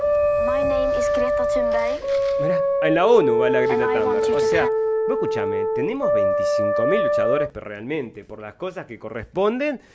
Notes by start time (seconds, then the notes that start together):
0.00 D5
2.00 C#5
3.00 A4
6.00 D5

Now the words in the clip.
My name is Greta Thunberg. mirá, en la ONU va la Greta And I want Thunberg. O sea, tell- vos escuchame, tenemos 25.000 luchadores pero realmente por las cosas que corresponden